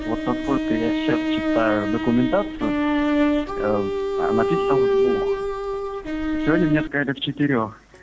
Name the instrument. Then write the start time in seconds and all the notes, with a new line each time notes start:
viola
0.00 D#4
2.60 D4
3.46 G4
6.04 D#4